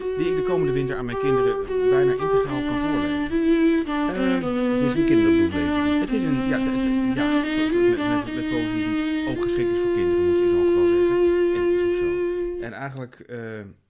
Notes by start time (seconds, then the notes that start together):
0.00 F#4
1.10 G4
1.68 F#4
2.18 G4
2.49 D4
3.30 E4
3.85 D4
4.16 C4
4.41 B3
4.95 E4
5.51 D4
6.08 C4
7.16 D4
7.43 D#4
7.71 F4
7.96 D4
8.26 D#4
9.35 F4